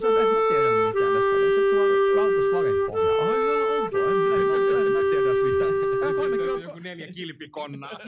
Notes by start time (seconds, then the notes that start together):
0.00 A4
0.93 G4
2.92 A4
3.91 G4